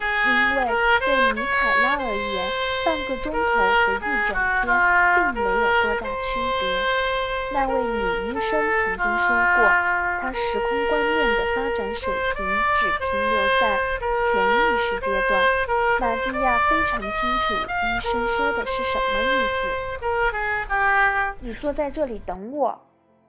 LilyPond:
\new Staff \with { instrumentName = "oboe" } { \time 4/4 \tempo 4 = 90 gis'4 ais'8 c''8 cis''4 c''4~ | c''4 ais'4 gis'8 fis'8 f'4 | ais'4 c''2~ c''8 ais'8~ | ais'8 a'4 f'2 ais'8~ |
ais'2 c''8 d''4 c''8~ | c''4 ais'4. c''4 ais'8 | c''8 d''4 dis''4 f''8 ais'4 | c''2 ais'8 gis'8 g'4 | }